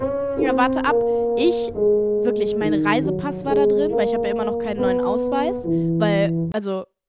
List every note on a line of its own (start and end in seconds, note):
0.00 0.41 C#4
0.43 0.87 C4
0.87 1.74 A#3
1.75 2.61 G#3
2.61 3.03 D#3
3.03 3.46 F#3
3.48 3.90 G#3
3.90 4.77 A#3
4.77 5.64 B3
5.64 6.51 E3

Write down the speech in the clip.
Ja, warte ab. Ich, wirklich, mein Reisepass war da drin, weil ich habe ja immer noch keinen neuen Ausweis. Weil, also,